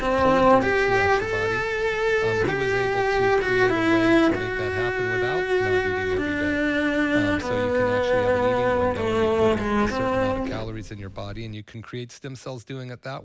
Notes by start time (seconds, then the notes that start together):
0.00 C4
0.62 G4
1.20 A4
2.47 G4
3.41 F#4
3.69 E4
4.35 F#4
6.17 D4
7.41 B3
8.96 A3
9.58 G#3
9.90 C4